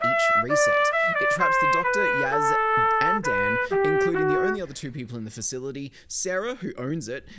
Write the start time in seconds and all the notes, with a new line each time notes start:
0.00 E5
0.49 D5
0.92 E5
1.15 D5
1.39 C5
1.83 B4
2.31 A4
3.23 B4
3.71 G4
4.14 F#4